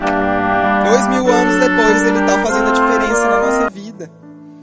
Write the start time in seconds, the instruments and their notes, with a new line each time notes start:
0.00 bassoon G2, clarinet A#3, oboe D4, flute G4
0.62 bassoon G3
1.22 bassoon F#3, clarinet D4, flute A4, oboe A4
1.85 bassoon G3, flute A#4
2.14 oboe G4
2.47 bassoon A3, clarinet C4, oboe F4, flute C5
3.07 bassoon A#3, clarinet A#3, flute D5
3.40 clarinet C4, flute D#5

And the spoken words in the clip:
Dois mil anos depois, ele está fazendo a diferença na nossa vida.